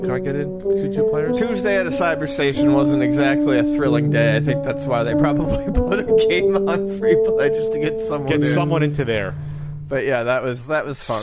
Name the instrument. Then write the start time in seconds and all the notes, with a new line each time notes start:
tuba
0.00 F#3
0.63 G3
0.95 A3
1.26 B3
1.89 C#4
2.55 D4
3.82 D3
4.46 C#4
5.11 D4
5.43 C#4
5.74 B3
6.07 A3
6.38 G3
7.00 A3
8.29 D3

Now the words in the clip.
Can I get in two two players?" Tuesday at a cyber station wasn't exactly a thrilling day. I think that's why they probably put a game on free play just to get someone Get in. someone into there. But yeah, that was that was fun.